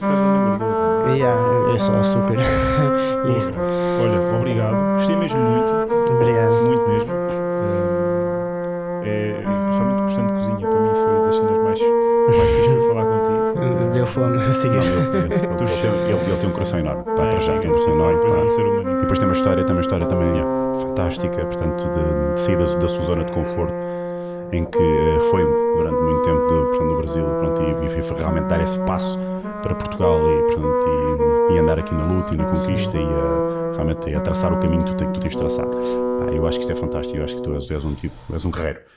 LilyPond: \new Staff \with { instrumentName = "bassoon" } { \time 4/4 \tempo 4 = 51 g8 a8 b8 g8 c'4 f4 | g8 a8 ais4 f2 | g4 a4 ais4 a8 f8 | c'4 f4. a8 ais4 |
c'4 c4 f2~ | f4 ais4 b4 e4 | fis4 gis8 ais8 b8 ais8 gis8 fis8 | e4 fis4 b,2 | }